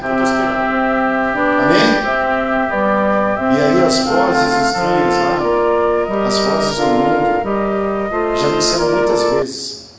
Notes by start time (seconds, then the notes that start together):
0.00 C3 C4 G4 E5
0.70 C4
1.33 B3 D4 D5
2.01 C4 E5
2.69 G3 B3 D5
3.36 C4 E5
4.04 A3 F4 F5
4.72 F3 F4 A4
5.38 A#3 A#4 D5
6.04 G3 G4 D#5
6.75 D3 F4 F5
7.43 G3 G4 D#5
8.10 A3 F4 C5
8.77 A#3 A#4 D5
9.06 A4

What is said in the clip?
que eu estou esperando. Amém? E aí as vozes estranhas lá, as vozes do mundo, já me disseram muitas vezes: